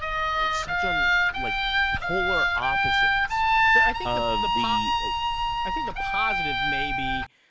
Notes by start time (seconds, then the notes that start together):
0.00 D#5
0.67 F5
1.33 G5
2.00 F5
2.61 G5
3.29 A5
3.94 A#5
5.95 G5